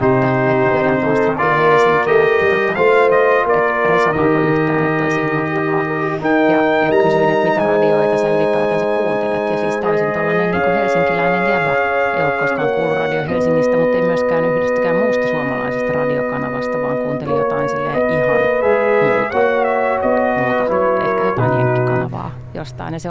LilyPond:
<<
  \new Staff \with { instrumentName = "trumpet" } { \time 4/4 \tempo 4 = 87 c''2 d''4 dis''4 | f''8 dis''8 d''4 dis''2~ | dis''4 g''4 ais''4 gis''4~ | gis''2~ gis''16 dis''4 f''8.~ |
f''2~ f''16 fis''4 dis''8.~ | dis''1~ | dis''4 cis''4 dis''4 e''4 | fis''8 e''8 dis''4 cis''4 b'4 | }
  \new Staff \with { instrumentName = "horn" } { \time 4/4 g'4. a'8 ais'2 | c''4 ais'2. | g'8 ais'16 g'16 ais'2 c''4~ | c''2.~ c''16 cis''8.~ |
cis''2.~ cis''16 b'8.~ | b'1~ | b'4 cis''4 b'2 | cis''4. b'4 ais'8 fis'4 | }
  \new Staff \with { instrumentName = "trombone" } { \time 4/4 dis'2 f'4 g'4 | f'2 g'2~ | g'4 dis'2.~ | dis'2~ dis'16 gis'4.~ gis'16~ |
gis'2~ gis'16 fis'4.~ fis'16~ | fis'1~ | fis'2. gis'4 | fis'2 e'4 dis'4 | }
  \new Staff \with { instrumentName = "tuba" } { \time 4/4 c4 c'4 ais4 a8 g8 | a4 ais4 dis2~ | dis4 dis'4 g4 gis4~ | gis2.~ gis16 cis'8.~ |
cis'2~ cis'16 ais4 b8.~ | b1~ | b4 ais4 b8 ais8 gis4 | ais4 b4 fis4 b,4 | }
>>